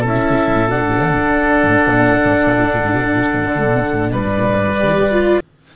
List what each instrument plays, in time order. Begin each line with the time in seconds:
0.00 bassoon C#4, viola E4, oboe A4
0.07 clarinet E5
0.69 bassoon D4, viola D4, clarinet F#5
3.44 bassoon D3
4.11 bassoon G3, oboe B4, clarinet D5
4.79 viola G4
5.11 viola F4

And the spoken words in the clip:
han visto ese video, véanlo. No está muy atrasado ese video, búsquenlo aquí, una señal de guerra en los cielos.